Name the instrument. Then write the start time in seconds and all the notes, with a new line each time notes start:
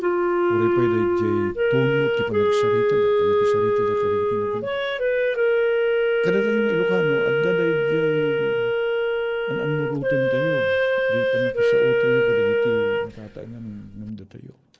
clarinet
0.00 F4
1.54 A#4
2.31 G#4
4.61 C#5
4.99 B4
5.35 A#4
10.01 C5
11.54 A#4